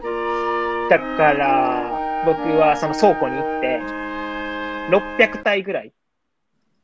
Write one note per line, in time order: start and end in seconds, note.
0.00 0.94 A#3
0.00 0.97 F4
0.00 0.92 D5
0.00 0.94 A#5
0.92 1.41 C4
0.92 1.43 D#4
0.92 1.39 D#5
0.92 1.89 G#5
1.41 1.88 D4
1.41 1.90 F4
1.41 3.78 A#4
1.89 2.35 D#4
1.89 2.36 G5
2.35 2.83 A#3
2.35 2.81 D4
2.35 2.83 G#5
2.81 3.28 D#4
2.81 5.43 D#4
2.81 3.76 G5
3.33 3.80 D#3
3.76 5.43 G#3
3.76 5.43 C5
3.76 5.42 G#5